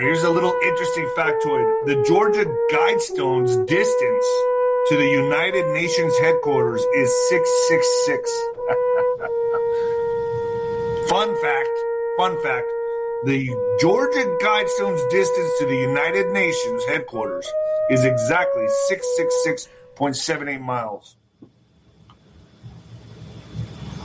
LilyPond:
\new Staff \with { instrumentName = "horn" } { \time 4/4 \tempo 4 = 98 b'2 a'4 gis'4 | ais'4 fis'4 b'2~ | b'4 c''8 b'4 a'8 b'4~ | b'4. ais'8 b'4 ais'4~ |
ais'1~ | ais'2 b'2~ | b'1 | cis''8 dis''4. cis''4 b'4 | }